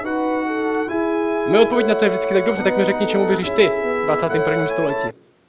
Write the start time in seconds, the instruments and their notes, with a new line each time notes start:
0.00 tuba D#4, trombone F#4, horn B4, trumpet F#5
0.46 horn A4
0.87 trombone E4, tuba E4, horn G#4, trumpet G#5
1.71 tuba A3, horn C#5, trumpet F#5
2.57 tuba B3, trombone D#4, horn B4
3.01 horn A4
3.41 tuba C#4, trombone E4, horn G#4, trumpet E5
3.83 tuba B3
4.28 tuba A3, horn C#5, trumpet F#5
4.69 trumpet G#5
4.89 trumpet A5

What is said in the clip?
Moje odpověď na to je vždycky tak dobře, tak mi řekni, čemu věříš ty v 21. století.